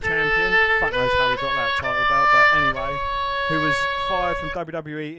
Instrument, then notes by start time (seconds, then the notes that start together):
oboe
0.02 A4
0.91 B4
1.36 C#5
1.83 D5
2.74 C#5